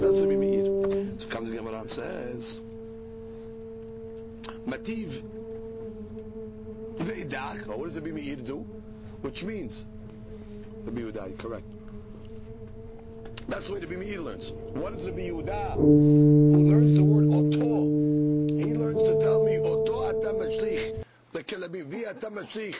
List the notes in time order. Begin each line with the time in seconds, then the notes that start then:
0.00 G3
1.03 A3
15.78 D3
18.93 A3